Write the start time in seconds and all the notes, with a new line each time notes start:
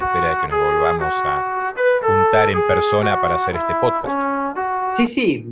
0.00 F#4
0.50 G#4
0.99 F#4
1.76 B4
2.01 A4
2.53 G#4
3.02 F#4
3.53 E4
4.06 C#4
4.55 F#4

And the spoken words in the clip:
espera de que nos volvamos a juntar en persona para hacer este podcast. Sí, sí,